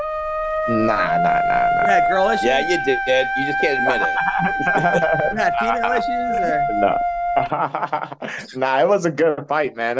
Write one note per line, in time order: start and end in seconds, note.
0.00 1.06 D#5
1.06 2.13 F5
2.13 5.34 G5
5.35 7.49 F5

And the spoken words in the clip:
Nah, nah, nah, You nah. had girl issues? Yeah, you did. You just can't admit it. You had female issues or No. nah, it was a good fight, man.